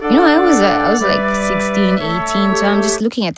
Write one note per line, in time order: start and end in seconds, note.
0.00 0.99 D4
0.00 1.00 A4
0.00 1.99 D5
0.00 1.00 F#5
0.99 1.99 G3
0.99 2.01 B4
0.99 3.00 E5
1.99 3.00 A3
1.99 2.50 A4
1.99 2.99 C#5
2.50 3.00 G4